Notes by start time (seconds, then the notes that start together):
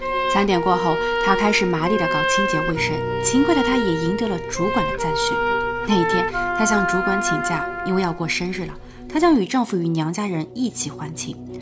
0.00 C5
0.50 A#4
1.83 C5
2.75 A#4
4.54 C5
4.98 A#4
5.88 A4
6.31 F4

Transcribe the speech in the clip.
餐点过后，他开始麻利地搞清洁卫生。勤快的他也赢得了主管的赞许。那一天，她向主管请假，因为要过生日了。她将与丈夫与娘家人一起欢庆。